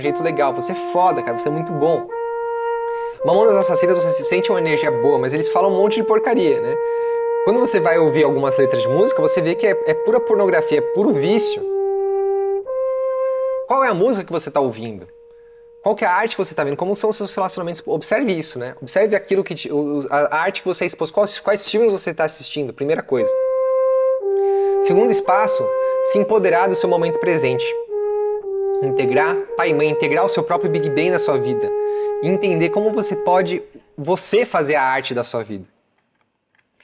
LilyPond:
\new Staff \with { instrumentName = "horn" } { \time 4/4 \tempo 4 = 57 f'2 ais'4 c''4 | ais'4 a'4 ais'2 | c''4 ais'4. gis'8 g'4 | c''4 ais'2.~ |
ais'1~ | ais'2 c''4 g'4 | c''4 ais'4. gis'8 g'4 | ais'4 gis'2. | }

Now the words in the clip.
jeito legal, você é foda, cara, você é muito bom. Mamonas Assassinas você se sente uma energia boa, mas eles falam um monte de porcaria, né? Quando você vai ouvir algumas letras de música, você vê que é, é pura pornografia, é puro vício. Qual é a música que você está ouvindo? Qual é a arte que você está vendo? Como são os seus relacionamentos? Observe isso, né? Observe aquilo que te, a arte que você expôs. Quais, quais filmes você está assistindo? Primeira coisa. Segundo espaço, se empoderar do seu momento presente. Integrar, pai e mãe, integrar o seu próprio Big Bang na sua vida. Entender como você pode, você fazer a arte da sua vida.